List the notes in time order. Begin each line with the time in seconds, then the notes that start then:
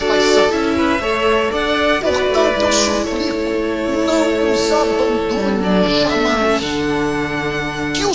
0.00 D4 F#4 A4 D5
0.50 C#4 E4 E5
0.76 B4
0.99 A3 A4 C#5
1.51 D4 D5 F#5
2.01 B3 F#4 B4 D5
2.28 A3
2.54 G#3 E4
3.03 A3 A4 C#5
5.35 G3
5.59 F#3 D4 D5
5.87 D3
6.09 A3 E5
6.38 C#4
6.61 D3 D4 F#5